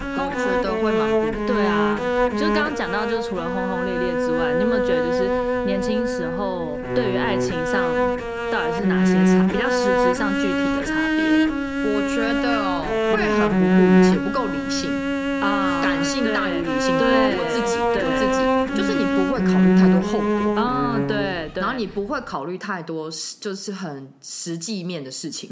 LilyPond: \new Staff \with { instrumentName = "cello" } { \time 4/4 \tempo 4 = 90 cis'8 b8 a4 gis4 b8 gis8 | ais4 b2.~ | b2~ b16 b,4 b8.~ | b16 ais4 fis4 b4 cis'8.~ |
cis'16 dis'4 cis'2 a8 gis16~ | gis16 fis4 cis'2~ cis'8.~ | cis'4 c'4 ais4 c'4 | cis'4 fis4 gis4 cis4 | }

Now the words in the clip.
我觉得会蛮不一样。对啊。就是刚刚讲到，就除了轰轰烈烈之外，你有没有觉得就是年轻时候对于爱情上到底是哪些差，比较实质上具体的差别？我觉得哦，会很不顾一切，不够理性啊，感性大于理性对。我自己，我自己就是你不会考虑太多后果啊，对，然后你不会考虑太多，就是很实际面的事情。